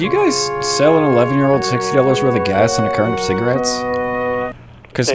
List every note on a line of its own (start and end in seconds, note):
0.00 1.52 C#3
0.00 1.51 F4
0.00 1.50 G#4
0.00 2.52 C#5
1.51 2.02 F#3
1.51 4.51 F#4
1.51 2.04 A#4
2.02 2.52 G#3
2.02 2.55 B4
2.52 3.03 A#3
2.52 3.04 C#5
2.52 3.52 F#5
3.03 3.52 F#3
3.03 3.54 A#4
3.52 4.52 B3
3.52 4.52 B4
3.52 4.52 D#5